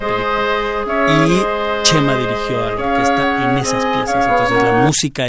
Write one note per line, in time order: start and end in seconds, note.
0.00 0.85 G#3
0.00 4.48 G#4
0.00 0.86 C5
0.00 0.84 D#5
0.85 1.28 C#4
0.85 1.28 C#5
0.85 1.29 E5
1.28 2.77 G#3
1.28 2.77 C5
1.28 2.80 D#5
2.77 3.63 C#4
2.77 3.62 C#5
2.77 3.20 F5
3.20 3.63 F#5
3.63 4.06 C4
3.63 4.06 D#5
3.63 4.06 G#5
4.06 4.27 C#4
4.06 4.89 C#5
4.06 4.49 F5
4.27 4.49 B3
4.48 4.89 A#3
4.48 4.69 C#4
4.48 4.89 F#5
4.71 4.89 D#4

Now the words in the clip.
película. Y Chema dirigió a la orquesta en esas piezas. Entonces la música